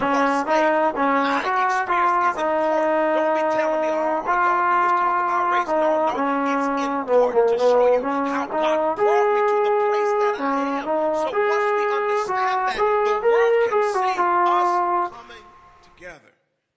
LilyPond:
\new Staff \with { instrumentName = "trombone" } { \time 4/4 \tempo 4 = 127 cis'4 dis'4 cis'4 fis'4 | f'4 dis'2.~ | dis'4 f'2. | dis'4 cis'2 b8 ais8 |
b4 cis'4 dis'4 gis'4~ | gis'2 cis'4 dis'4 | gis'2 fis'4 gis'4 | ais'4 gis'8 fis'8 f'2 | }